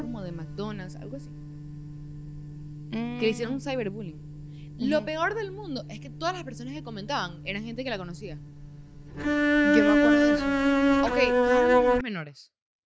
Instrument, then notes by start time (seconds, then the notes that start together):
cello
0.00 D3
9.23 D4
10.38 C#4
11.08 B3